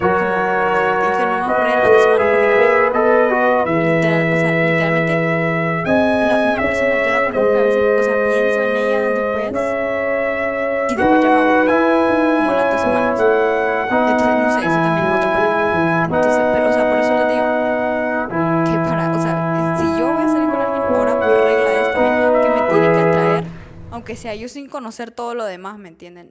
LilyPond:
<<
  \new Staff \with { instrumentName = "trumpet" } { \time 4/4 \tempo 4 = 82 cis''2 dis''4 e''4 | dis''4 e''2. | gis''4 e''4 dis''2~ | dis''4 e''2 fis''4 |
gis''2 fis''2 | gis''2 fis''2~ | fis''4 gis''2.~ | gis''4 fis''4. e''4. | }
  \new Staff \with { instrumentName = "horn" } { \time 4/4 ais'2 b'2~ | b'1 | dis''4 cis''4 c''2~ | c''4 cis''2 b'4~ |
b'4 cis''2 b'4~ | b'1~ | b'1 | cis''2 b'2 | }
  \new Staff \with { instrumentName = "trombone" } { \time 4/4 fis'2. gis'4 | a'8 fis'8 gis'2.~ | gis'1~ | gis'2. fis'4 |
e'2. dis'4 | e'2 dis'2~ | dis'4 e'2.~ | e'2 dis'4 gis'4 | }
  \new Staff \with { instrumentName = "tuba" } { \time 4/4 fis2 b8 a8 gis8 ais8 | b4 e2. | c'4 cis'4 gis2~ | gis4 cis'2 dis'4 |
e'8 dis'8 cis'8 b8 a4 b4 | e8 fis8 gis8 e8 b2~ | b4 e2 e'8 dis'8 | cis'8 b8 a4 b4 e4 | }
>>